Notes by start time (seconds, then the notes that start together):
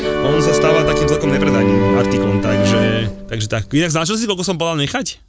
0.00 D3 A3 F#4 D5
1.20 G2 G3 D4 B4
2.43 G3 B3 D5